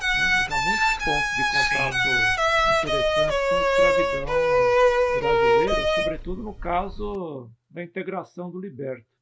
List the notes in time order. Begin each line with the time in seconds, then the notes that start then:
0.00 F#5
0.50 A5
0.99 G#5
1.91 F#5
2.37 E5
2.87 D#5
3.29 C#5
4.27 B4
5.20 A#4
5.67 D#5